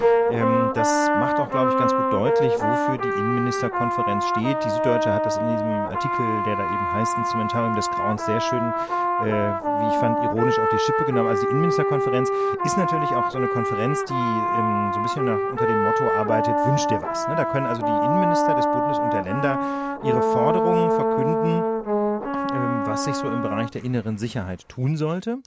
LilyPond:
\new Staff \with { instrumentName = "trombone" } { \time 4/4 \tempo 4 = 81 ais8 c'8 d'4 c'4 ais8 d'8 | g'4 f'4 dis'2 | f'2. e'4 | f'8 e'8 d'4 a'4 g'4~ |
g'4 f'4 g'4 f'4~ | f'8 g'8 a'4 d'4 e'4 | d'2 cis'4 a4~ | a4. gis8 cis'2 | }